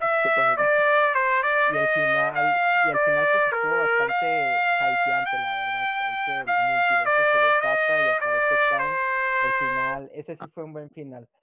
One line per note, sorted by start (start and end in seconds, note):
0.00 0.56 E5
0.56 1.14 D5
1.14 1.43 C5
1.43 1.72 D5
1.72 2.31 D#5
2.34 2.93 F5
2.93 3.52 D5
3.52 4.08 A#4
4.08 5.25 F5
5.25 6.43 G5
6.47 7.05 F5
7.05 7.60 D5
7.60 8.19 D#5
8.20 8.79 D5
8.79 9.96 C5